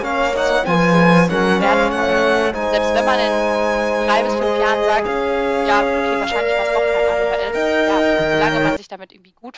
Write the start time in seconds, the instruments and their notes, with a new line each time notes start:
0.00 cello A#3, trombone C#4, horn C#5, violin F5
0.34 trombone D#4, violin F#5
0.65 cello F3, trombone F4, horn B4, violin G#5
1.27 cello F#3, trombone C#4, horn A#4, violin F#5
1.60 cello G#3, horn C5, violin F5
1.89 cello A3, horn C#5, violin F#5
2.52 cello G#3, trombone D#4, horn C5, violin G#5
4.39 trombone G#4, violin D#5
5.04 cello C#4, horn C#5, violin F5
6.30 cello A#3, trombone A#4, horn D5
7.53 cello D#4, horn D#5, violin G5
8.18 cello D#3
8.48 horn C#5